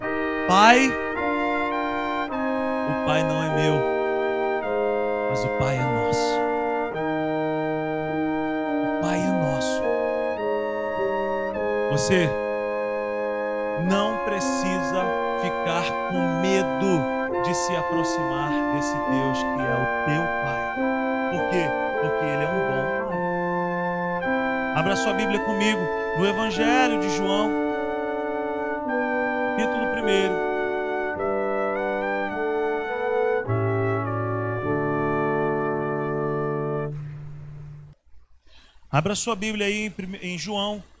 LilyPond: <<
  \new Staff \with { instrumentName = "trumpet" } { \time 4/4 \tempo 4 = 52 dis''4 f''8 g''8 gis''4 g''4 | f''2 g''2~ | g''8 gis''8 ais''4 gis''2~ | gis''4 g''2 a''4~ |
a''4 g''2. | a''4 g''4 a''4 fis''4~ | fis''4 g''4 fis''4 e''8 fis''16 g''16 | fis''4 e''8 d''2~ d''8 | }
  \new Staff \with { instrumentName = "horn" } { \time 4/4 ais'2 c''4 g'4 | c''4 ais'2. | c''4 cis''4 c''2 | cis''2 c''2 |
d''2 c''2~ | c''4. ais'8 a'2~ | a'4 b'4 fis'4 b'4 | a'4 g'8 fis'2~ fis'8 | }
  \new Staff \with { instrumentName = "trombone" } { \time 4/4 g'4 f'4 dis'2~ | dis'4 d'4 dis'2~ | dis'1 | f'2 e'4 f'4~ |
f'2 e'8 d'8 e'4 | f'4 e'2 d'4~ | d'1~ | d'8 b8 cis'4 a2 | }
  \new Staff \with { instrumentName = "tuba" } { \time 4/4 dis'4 d'4 c'4 ais4 | gis4 ais4 dis4 dis'8 d'8 | c'8 ais8 gis8 g8 gis2 | cis'8 c'8 ais4 c'4 f'8 e'8 |
d'8 c'8 ais4 c'8 ais8 a8 g8 | f4 c'4 cis'4 d'4 | cis'4 b4 a4 g4 | a4 a,4 d2 | }
>>